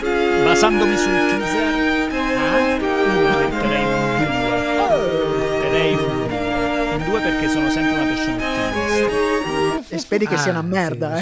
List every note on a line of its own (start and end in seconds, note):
0.00 0.70 C#4
0.00 1.40 F4
0.00 0.70 G#4
0.00 0.69 F5
0.69 1.40 D4
0.69 2.11 A#4
0.69 1.39 G#5
1.39 2.09 D#4
1.39 4.18 D#4
1.39 2.09 G5
2.09 2.80 C4
2.09 2.80 C5
2.09 2.79 G#5
2.80 3.50 A#3
2.80 3.49 G4
2.80 3.51 G5
3.50 4.20 G#3
3.50 4.20 C5
3.50 4.89 F5
4.18 4.88 D4
4.18 8.38 A#4
4.25 4.89 A#3
4.89 6.28 D#3
4.89 6.29 G4
4.89 6.28 D#5
6.30 7.00 A#3
6.30 6.99 D4
6.30 6.99 F5
6.99 8.71 D#4
6.99 8.39 D#4
6.99 8.38 G5
8.38 8.73 C4
8.38 8.73 D#5
8.38 9.08 G#5
8.71 9.08 G#3
8.71 9.40 G#4
8.71 8.91 C#5
8.92 9.10 C5
9.08 9.43 D#4
9.08 9.45 C#5
9.08 9.78 A#5
9.42 9.78 D#3
9.42 9.77 G4
9.42 9.78 A#4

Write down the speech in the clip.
basandomi sul teaser, Ah? Uno. metterei un 2. Eh, Metterei un 2. Un 2 perché sono sempre una persona ottimista. e speri che sia una Ah, merda, sì, eh.